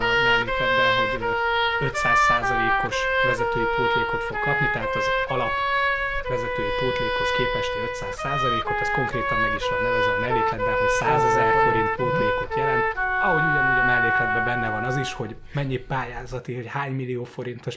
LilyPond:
\new Staff \with { instrumentName = "oboe" } { \time 4/4 \tempo 4 = 125 ais'4 c''4. ais'4. | d''4 g'4 c''4 ais'4~ | ais'4 gis'4 c''4 cis''4~ | cis''4 b'2.~ |
b'4 dis''4 gis'4 cis''4 | b'4. a'8 b'4 a'4~ | a'4 b'4 a'4 fis'4~ | fis'1 | }